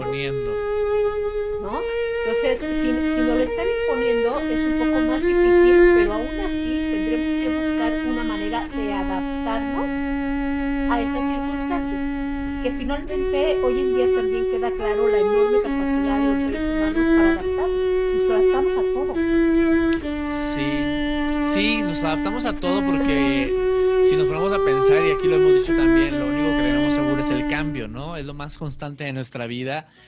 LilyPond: \new Staff \with { instrumentName = "viola" } { \time 4/4 \tempo 4 = 69 gis'2 ais'4 dis'4 | ais'4 dis'4 f'4 dis'4~ | dis'2 cis'2~ | cis'2. fis'4~ |
fis'4 gis'4 cis'4 dis'8 e'8 | fis'2 e'4 d'4~ | d'2 cis'4 fis'4 | g'4 fis'8 e'8 d'2 | }